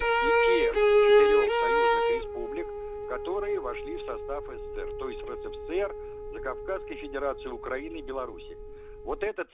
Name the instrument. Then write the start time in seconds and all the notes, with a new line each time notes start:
violin
0.00 A#4
0.74 G#4
1.47 A#4
2.21 G#4